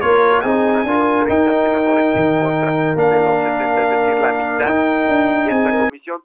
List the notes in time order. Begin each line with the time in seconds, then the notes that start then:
0.00 A#3 F4 A#4 C#5
0.41 C4 D#4 G#4 G#5
0.84 D4 F4 A#4
1.28 D#4 G5
2.15 D#3
2.95 A#3 D4 F5
4.65 D#4 G5
5.08 D4
5.49 C4 G#4 G#5
5.70 A#4